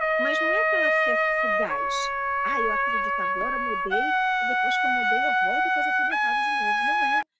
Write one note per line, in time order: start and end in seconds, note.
0.00 1.67 D#5
1.68 3.89 C#5
3.89 6.11 F#5
6.11 7.22 G#5